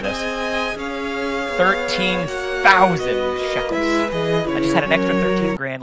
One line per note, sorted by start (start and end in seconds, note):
0.00 0.74 C4
0.00 2.24 G#4
0.00 0.77 D#5
0.00 0.77 G#5
0.75 1.48 C#4
0.75 3.00 C#5
0.75 2.26 F5
1.48 2.22 B3
2.24 2.98 A#3
2.24 3.69 F#4
2.24 2.98 F#5
2.98 3.36 B3
2.98 4.85 B4
2.98 3.72 D#5
3.37 3.74 A#3
3.69 4.11 G#3
3.69 4.06 E4
3.69 4.09 E5
4.10 4.46 E3
4.10 4.45 G#4
4.10 4.47 D#5
4.45 4.83 C#3
4.45 4.82 E4
4.45 5.57 C#5
4.83 5.57 F#3
4.83 5.21 C#4
4.83 5.57 A#4
5.22 5.39 F#4
5.39 5.57 E4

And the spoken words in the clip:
this. 13 thousand shekels. I just had an extra 13 grand